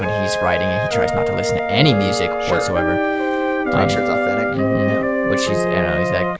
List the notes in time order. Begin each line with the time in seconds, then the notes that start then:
0.00 G#3 C5 D#5 G#5
0.90 A#3 A#4 F5
1.83 G#4 D5
2.73 D#4 G4 G5
3.18 C5
3.64 B3 D5 F5
4.53 C4 C5 D#5
5.02 D5
5.45 F3 G#4 D#5
5.91 F4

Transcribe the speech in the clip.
when he's writing, and he tries not to listen to any music sure. whatsoever. To make Um, sure it's authentic mhm. yeah Which he's, I don't know, he's that,